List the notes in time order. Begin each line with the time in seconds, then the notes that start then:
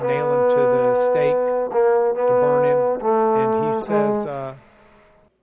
0.00 B3
1.72 A#3
2.14 B3
3.00 A3
3.86 G#3